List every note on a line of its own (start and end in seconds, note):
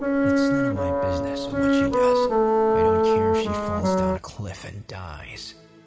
0.00 0.74 C#4
0.74 1.51 C#3
1.51 1.89 C#4
1.90 2.28 B3
2.28 3.43 A3
3.43 3.81 G#3
3.81 4.17 F#3